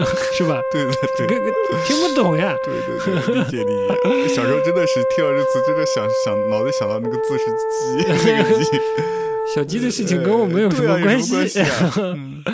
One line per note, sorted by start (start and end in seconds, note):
0.00 3.52 C5
3.56 4.41 B4
4.41 7.03 C5
7.03 9.68 A4